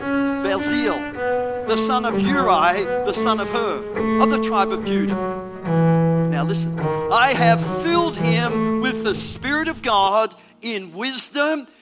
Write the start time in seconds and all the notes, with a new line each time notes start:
0.00 C#4
0.57 D4
1.14 B3
1.66 A3
2.11 G3
2.26 F#3
2.82 B3
3.15 A3
3.40 G#3
3.98 A3
4.83 G3
5.09 F#3
5.66 E3
6.81 D#3
7.35 E3
7.66 F#3
7.91 G#3
8.18 E3
8.49 A3